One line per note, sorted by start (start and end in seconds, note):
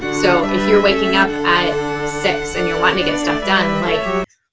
0.00 0.41 D3
0.00 0.85 D4
0.00 0.44 F#4
0.00 0.42 F#5
0.41 0.83 G3
0.41 0.87 B4
0.41 1.27 E5
0.85 1.27 A3
0.85 1.27 C#4
0.85 2.54 A4
1.27 2.55 D3
1.27 2.54 D4
1.27 3.40 F#5
2.54 2.77 D4
2.54 2.97 A4
2.54 3.82 D5
2.77 2.98 C#4
3.00 3.22 B3
3.00 3.41 D4
3.22 3.43 A3
3.40 3.86 G3
3.40 3.84 B4
3.40 4.24 E5
3.83 4.05 A3
3.83 4.04 A4
3.83 4.24 C#5
4.04 4.24 F#3
4.04 4.24 G4